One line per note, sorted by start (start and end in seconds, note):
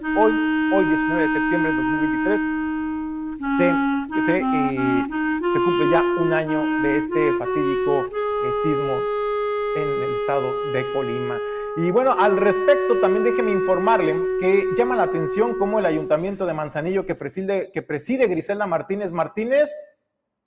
0.00 3.37 D#4
3.38 4.06 C#4
4.08 4.38 D#4
4.38 4.71 C4
4.73 5.06 C#4
5.08 5.40 D#4
5.40 6.41 F4
6.44 7.08 D#4
7.08 7.41 F4
7.41 8.08 F#4
8.10 12.13 G#4
12.13 16.17 F#4